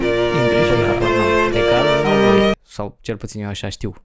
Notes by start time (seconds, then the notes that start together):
0.00 A#2 F4 A#4 D5
0.53 A#3
1.00 A3 C5
1.51 A#3 A#4 D5
1.79 A3
2.03 G3 G4 D#5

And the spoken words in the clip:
intri și Băi, la... habar n-am. Legal n-au voie, sau cel puțin eu așa știu.